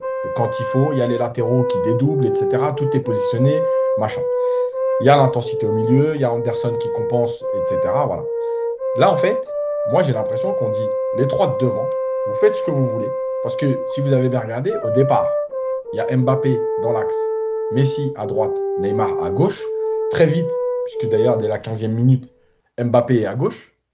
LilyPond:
\new Staff \with { instrumentName = "horn" } { \time 4/4 \tempo 4 = 89 c''2 b'4 g'4 | a'8 b'8 c''4 b'4 c''8 ais'8 | a'4 ais'2 c''4 | ais'4 c''4 d''4 c''4~ |
c''1~ | c''4.~ c''16 e''16 d''4 c''8 ais'8 | a'2. g'4~ | g'4 a'4 b'4 a'4 | }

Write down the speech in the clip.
quand il faut, il y a les latéraux qui dédoublent, etc. Tout est positionné, machin. Il y a l'intensité au milieu, il y a Anderson qui compense, etc. Voilà. Là, en fait, moi, j'ai l'impression qu'on dit les trois de devant, vous faites ce que vous voulez. Parce que si vous avez bien regardé, au départ, il y a Mbappé dans l'axe, Messi à droite, Neymar à gauche. Très vite, puisque d'ailleurs, dès la 15e minute, Mbappé est à gauche.